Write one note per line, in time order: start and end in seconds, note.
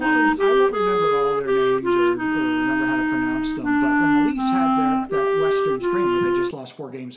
0.00 0.35 D#4
0.37 0.71 G4
0.71 1.43 G#4
1.44 1.80 G4
1.82 2.16 F4
2.16 3.60 D#4
3.61 4.33 D4
4.33 5.06 C4
5.09 5.79 G4
5.79 6.51 F4